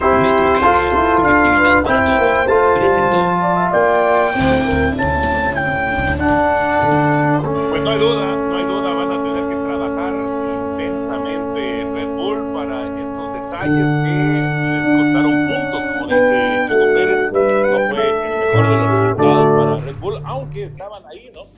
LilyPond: <<
  \new Staff \with { instrumentName = "trumpet" } { \time 4/4 \tempo 4 = 97 c''2 f''4 g''4 | a''2 g''2 | a''4 g''4 fis''2 | e''1~ |
e''1~ | e''2 fis''2~ | fis''2 g''4 fis''4 | e''8 fis''16 g''16 e''2 d''4 | }
  \new Staff \with { instrumentName = "horn" } { \time 4/4 g'4 a'4. b'8 c''4~ | c''4. d''16 e''16 d''4 c''8 ais'8 | a'1~ | a'1~ |
a'1~ | a'1~ | a'2 b'4 fis'4 | b'4 a'4. g'8 fis'4 | }
  \new Staff \with { instrumentName = "trombone" } { \time 4/4 e'4 f'2 e'4 | f'2. e'4~ | e'2 d'2 | cis'1~ |
cis'1~ | cis'2 d'2~ | d'1~ | d'2 cis'4 a4 | }
  \new Staff \with { instrumentName = "tuba" } { \time 4/4 c'4 f'8 e'8 d'4 c'8 ais8 | a8 g8 f4 ais4 c'4 | cis'2 d'4 d4 | a1~ |
a1~ | a2 d2 | d'4 cis'4 b4 a4 | g4 a4 a,4 d4 | }
>>